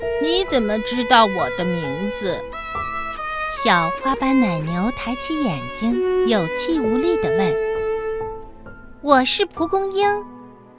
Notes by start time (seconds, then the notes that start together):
0.00 A#4
0.42 B4
2.52 E5
3.17 D#5
3.56 C#5
4.00 C5
4.12 A#4
4.20 C5
4.66 C#5
5.91 F#4
6.31 B4
6.74 A4